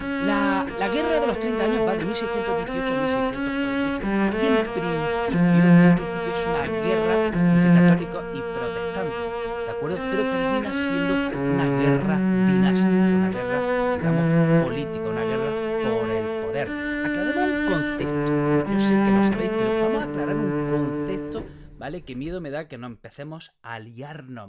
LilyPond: \new Staff \with { instrumentName = "cello" } { \time 4/4 \tempo 4 = 90 cis'4 ais4 a4 ais4 | c'4 cis'4 g8 a8 ais4 | f4 ais4 a4 f4 | ais2. c'4 |
cis'4 cis4 fis2 | b4 e4 a2~ | a4 d'2 d4 | g4 a4 d2 | }